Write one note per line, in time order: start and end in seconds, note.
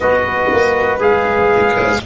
0.00 0.50 B3
0.00 1.00 F#4
0.00 2.00 B4
0.00 0.99 D#5
0.51 0.99 A#3
0.99 1.99 G#3
0.99 2.00 G#4
0.99 2.00 F5